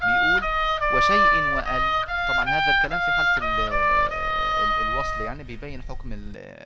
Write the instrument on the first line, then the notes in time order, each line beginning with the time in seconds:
oboe
0.00 F5
0.41 D#5
0.80 D5
1.65 D#5
2.08 F5
2.45 G5
2.90 F5
3.40 D#5
3.70 D5
4.09 D#5